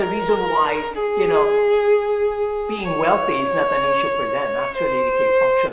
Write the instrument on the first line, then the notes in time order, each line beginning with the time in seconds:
violin
0.00 A#4
0.94 G#4
2.84 C#5
4.74 C5